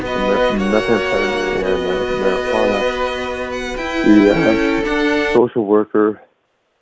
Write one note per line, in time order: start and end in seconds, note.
0.00 0.54 B3
0.00 3.79 F#4
0.00 0.57 B4
0.00 0.58 D#5
0.57 1.60 A#3
0.57 1.65 C#5
0.57 1.63 F#5
1.60 3.74 B3
1.60 4.32 B4
1.60 3.51 D#5
3.52 3.76 F#5
3.76 4.28 E4
3.76 4.83 E4
3.76 4.83 G5
4.28 4.82 C#4
4.28 5.38 A4
4.83 5.37 D4
4.83 5.38 D4
4.83 5.38 F#5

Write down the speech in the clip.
methamphetamine and uh, marijuana. The uh, social worker